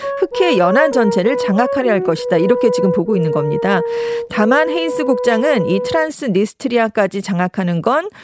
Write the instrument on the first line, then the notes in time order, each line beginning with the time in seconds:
horn
0.00 C#5
0.31 B4
0.60 C#5
0.91 A#4
1.23 B4
1.52 C#5
1.81 F#4
2.14 B4
3.05 A#4
4.31 B4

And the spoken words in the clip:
흑해 연안 전체를 장악 하려 할 것이다. 이렇게 지금 보고 있는 겁니다. 다만 헤인스 국장은 이 트란스니스트리아까지 장악하는 건